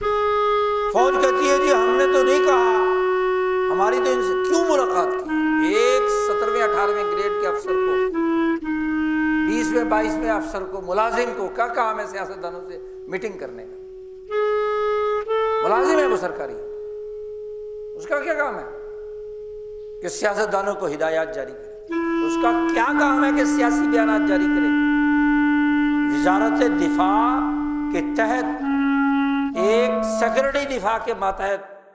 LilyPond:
\new Staff \with { instrumentName = "clarinet" } { \time 4/4 \tempo 4 = 63 gis'4 fis'2.~ | fis'4. dis'8 gis'2 | fis'8 e'8 dis'2 fis'4~ | fis'2. gis'4 |
a'8 fis'8 gis'2.~ | gis'2. e'4 | d'1~ | d'2 cis'4 a4 | }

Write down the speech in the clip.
فوج کہتی ہے جی ہم نے تو نہیں کہا۔ ہماری تو ان سے کیوں ملاقات کی؟ ایک سترویں اٹھارہویں گریڈ کے افسر کو۔ بیسویں، بائیسویں افسر کو، ملازم کو، کیا کام ہے سیاست دانوں سے میٹنگ کرنے کا؟ ملازم ہے وہ سرکاری۔ اس کا کیا کام ہے؟ کہ سیاست دانوں کو ہدایات جاری کرے۔ اس کا کیا کام ہے کہ سیاسی بیانات جاری کرے؟ وزارت دفاع کے تحت ایک سیکورٹی دفاع کے ماتحت،